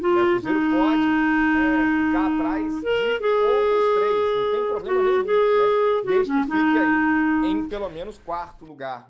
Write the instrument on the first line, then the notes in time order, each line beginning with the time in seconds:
clarinet
0.00 F4
0.42 D#4
2.82 A#4
3.20 G#4
4.85 F#4
5.24 G#4
6.03 F#4
6.24 C#4
6.47 D#4